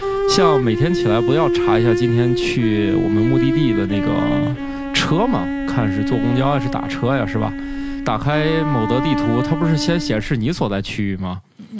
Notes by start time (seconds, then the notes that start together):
0.00 G4
0.63 F4
2.59 E4
3.88 D4
4.56 C#4
8.29 D4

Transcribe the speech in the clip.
像每天起来不要查一下今天去我们目的地的那个车嘛，看是坐公交还是打车呀，是吧？打开某德地图，它不是先显示你所在区域吗？